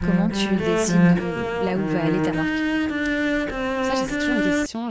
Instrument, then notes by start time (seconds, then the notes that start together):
cello
0.01 F3
0.31 G3
0.59 A3
0.88 F3
1.18 A#3
1.75 D#3
2.33 D#4
2.89 D4
3.50 C4
4.09 D4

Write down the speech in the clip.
Comment tu décides de là où va aller ta marque? Ça, c'est toujours une question.